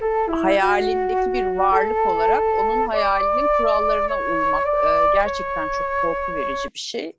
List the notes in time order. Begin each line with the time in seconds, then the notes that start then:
0.00 A4
0.27 E4
0.58 F#4
1.72 A4
2.92 D5
4.08 C#5
4.65 D5
5.24 C#5